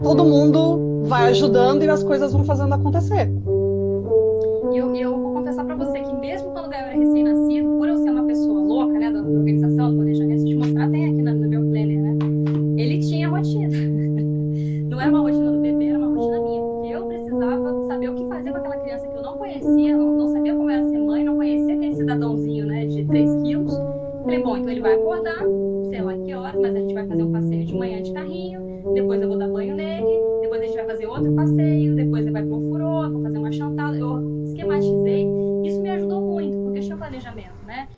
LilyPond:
\new Staff \with { instrumentName = "tuba" } { \time 4/4 \tempo 4 = 52 d4 g4 g,4 g8 a8 | b4 cis'4 d'2 | d1~ | d4 d'4 ais4 b4 |
cis'4 d'2 d4 | d'8 cis'8 b8 a8 g8 fis8 g8 e8 | fis4 g4 a4 d4~ | d2 g2 | }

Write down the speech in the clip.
Todo mundo vai ajudando e as coisas vão fazendo acontecer. E eu, eu vou confessar para você que mesmo quando o Gael era recém-nascido, por eu ser uma pessoa louca, né, da, da organização, do planejamento, se eu te mostrar, tem aqui no, no meu planner, né? Ele tinha rotina. Não era uma rotina do bebê, era uma rotina minha, porque eu precisava saber o que fazer com aquela criança que eu não conhecia, não, não sabia como era ser mãe, não conhecia aquele cidadãozinho, né, de 3 quilos. Falei, bom, então ele vai acordar, sei lá que horas, mas a gente vai fazer um passeio de manhã de carrinho, depois eu vou dar banho nele, depois a gente vai fazer outro passeio, depois ele vai pro furô, vou fazer uma chantada. Eu esquematizei. Isso me ajudou muito, porque tinha um planejamento, né?